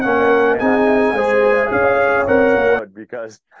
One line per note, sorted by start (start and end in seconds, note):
0.00 0.60 A#3
0.00 0.58 C#4
0.00 0.59 A#4
0.00 0.56 F#5
0.58 1.12 C4
0.58 1.15 D#4
0.58 1.14 G#4
0.58 1.69 G#5
1.12 1.68 G#3
1.12 2.27 G#4
1.12 1.70 C5
1.70 2.26 C#4
1.70 2.79 C#5
1.70 2.26 F5
2.27 2.55 C4
2.27 2.79 A#4
2.27 2.79 F#5
2.55 2.79 A#3